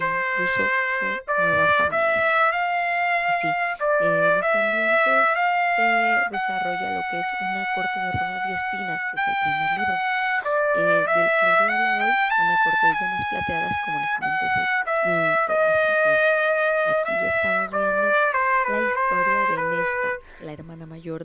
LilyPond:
\new Staff \with { instrumentName = "trumpet" } { \time 4/4 \tempo 4 = 95 c''2 d''4 e''4 | f''2 d''4 e''4~ | e''8 f''4. fis''2~ | fis''2~ fis''8 g''4 fis''8~ |
fis''8 d''4 e''4 fis''8 g''8 a''8~ | a''8 gis''2 fis''4 e''8~ | e''8 dis''2~ dis''8 e''4 | d''4 c''8 b'8 c''4 b'4 | }